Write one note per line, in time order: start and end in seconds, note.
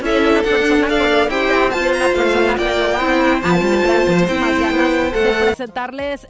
0.00 0.43 C#4
0.00 0.43 E4
0.00 0.89 A4
0.00 0.43 E5
0.43 0.86 D4
0.43 1.27 D4
0.43 0.86 F#5
0.87 1.29 A4
0.87 1.30 D5
0.87 1.29 F5
1.27 1.70 E4
1.27 1.71 G4
1.27 2.57 C5
1.27 1.70 G5
1.70 2.99 F4
1.70 2.14 F4
1.70 1.91 A5
1.92 2.14 A#5
2.14 2.56 A3
2.14 2.56 F5
2.57 3.00 A#3
2.57 2.96 D5
2.57 3.41 G5
2.96 3.43 C4
2.96 3.42 E4
2.96 5.52 C5
3.41 3.60 F3
3.41 4.28 F4
3.41 4.26 A5
3.60 3.82 G3
3.85 4.07 A3
4.07 4.27 F3
4.27 4.70 C4
4.27 5.11 E4
4.27 5.13 G5
4.70 5.12 B3
5.11 5.54 A3
5.11 5.54 A4
5.11 5.54 F#5